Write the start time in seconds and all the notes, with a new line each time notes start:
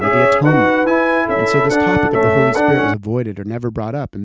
0.00 C#4 G#4 C#5 E5
0.42 D#4 F#4 B4 F#5
0.84 E4 G#5
1.25 C#4 A4 E5
1.69 D4 F#5
2.12 A3 C#4 E5
2.55 D4 F#5
2.76 C#4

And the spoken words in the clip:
or the atonement. And so this topic of the Holy Spirit was avoided or never brought up, and